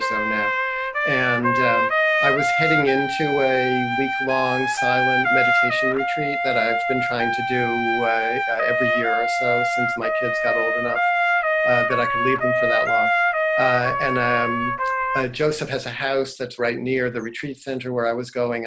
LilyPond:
\new Staff \with { instrumentName = "trumpet" } { \time 4/4 \tempo 4 = 126 c''2 d''4 c''4 | dis''4 f''4 g''2~ | g''4 gis''4 g''4 f''4 | dis''8 f''2~ f''8 g''4~ |
g''2 dis''4 f''4~ | f''4 dis''2 f''4 | dis''4 cis''4 dis''4 f''4 | dis''4 cis''2 c''4 | }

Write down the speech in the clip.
so now. And um, I was heading into a week long silent meditation retreat that I've been trying to do uh, uh, every year or so since my kids got old enough uh, that I could leave them for that long. and um, uh, Joseph has a house that's right near the retreat center where I was going,